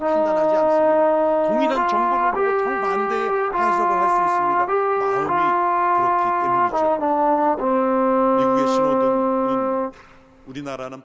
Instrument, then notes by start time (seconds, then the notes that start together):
trombone
0.00 D#4
1.75 F4
2.35 G4
3.52 F4
4.68 G4
5.27 F4
6.71 D#4
6.99 D4
7.59 C4